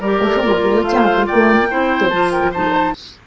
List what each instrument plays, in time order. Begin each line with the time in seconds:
0.00 bassoon G3, clarinet G4, oboe A#4, flute D5
0.23 bassoon A3
0.43 bassoon A#3, clarinet F4
0.81 bassoon A3, flute F5
0.88 oboe C5
1.26 bassoon A#3, oboe D5, flute G5
1.69 bassoon C4, clarinet E4, oboe C5
2.09 bassoon F3, clarinet F4, flute A5
2.31 oboe A#4, flute G5
2.51 clarinet D#4, oboe C5, flute A5